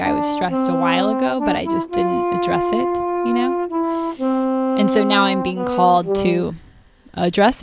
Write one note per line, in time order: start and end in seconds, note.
0.00 0.46 D4
0.47 1.36 C4
1.36 1.59 D4
1.62 1.85 E4
1.87 3.67 F4
3.67 4.13 E4
4.16 5.53 C4
5.53 5.99 B3
5.99 6.46 G3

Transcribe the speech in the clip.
I was stressed a while ago, but I just didn't address it, you know? And so now I'm being called to address